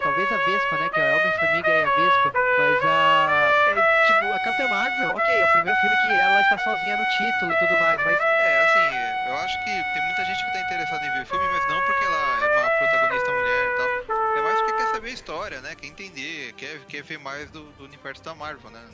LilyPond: \new Staff \with { instrumentName = "trumpet" } { \time 4/4 \tempo 4 = 128 cis''2 dis''4 e''8 dis''8 | cis''4 b'4 cis''4 d''4 | e''4 fis''2 e''4 | fis''4 g''4 fis''2 |
e''4 d''8 e''4. fis''4~ | fis''1 | cis''2~ cis''8 d''8 e''4 | b'2 a'2 | }